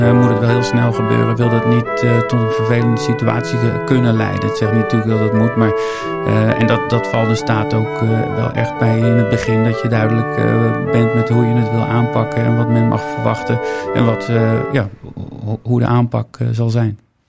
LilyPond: <<
  \new Staff \with { instrumentName = "trumpet" } { \time 4/4 \tempo 4 = 130 g'4 b'4 cis''4 d''4 | e''4 cis''4 b'2~ | b'4 cis''4 d''4 e''8 d''8 | cis''2 d''4 e''4 |
fis''2~ fis''8 g''8 fis''8 e''8~ | e''4. d''2 e''8~ | e''8 fis''2. e''8 | fis''2 e''2 | }
  \new Staff \with { instrumentName = "horn" } { \time 4/4 d'4 g'2 a'4 | b'4 a'2 gis'4~ | gis'4 a'2 b'4 | a'4 g'4 a'4 b'8 a'8~ |
a'2~ a'8 d''4.~ | d''8 cis''4 a'2~ a'8~ | a'1~ | a'4 b'2 a'8 g'8 | }
  \new Staff \with { instrumentName = "trombone" } { \time 4/4 b4 d'4 e'4 a4 | e'2 fis'4 e'4~ | e'2 fis'4 e'4~ | e'2 d'4. cis'8 |
d'4 e'8 fis'8 e'8 d'4 b'8~ | b'8 a'8 g'8 fis'2 cis'8~ | cis'8 d'2.~ d'8~ | d'2. cis'4 | }
  \new Staff \with { instrumentName = "tuba" } { \time 4/4 g,4 g4 fis8 e8 fis4 | gis4 a4 d4 e4~ | e4 a4 gis8 fis8 gis4 | a4 e4 fis4 g8 a8 |
d4. d'8 cis'8 b8 a8 g8~ | g8 a4 d4 d'4 a8~ | a8 d2 d'4.~ | d'8 cis'8 b8 a8 g4 a4 | }
>>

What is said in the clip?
uh, moet het wel heel snel gebeuren. Wil dat niet uh, tot een vervelende situatie kunnen leiden? Het zegt niet natuurlijk dat het moet, maar uh, en dat, dat valt de staat ook wel echt bij in het begin. Dat je duidelijk bent met hoe je het wil aanpakken en wat men mag verwachten en wat, ja, hoe de aanpak zal zijn.